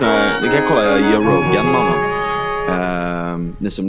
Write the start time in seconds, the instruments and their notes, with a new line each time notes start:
0.00 double bass A#3, saxophone C#4, trumpet A#4, oboe F#5
0.42 double bass C4, saxophone D#4, trumpet G#4
0.80 saxophone C#4, double bass C#4, oboe F5
0.99 saxophone D#4, oboe F#5
1.19 double bass C#3, saxophone F4, trumpet C#5, oboe G#5
1.44 double bass D#3, saxophone F#4
1.61 double bass F3, saxophone G#4
1.83 double bass F#3
2.01 double bass G#3, oboe D#5